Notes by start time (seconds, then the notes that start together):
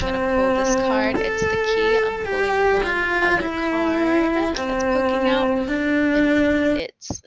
0.00 C4
1.15 A4
2.25 G4
2.83 F4
3.40 E4
4.56 C4
5.68 D4